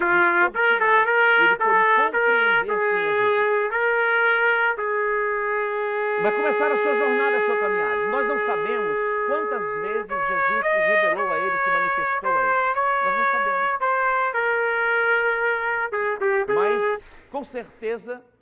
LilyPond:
\new Staff \with { instrumentName = "trumpet" } { \time 4/4 \tempo 4 = 113 f'4 ais'8 a'8 ais'4 a'4 | ais'4 gis'2 ais'4~ | ais'4 gis'2.~ | gis'1~ |
gis'2. cis''4 | dis''4 cis''2 c''4 | cis''2 c''4 ais'4~ | ais'2 gis'8 g'8 gis'4 | }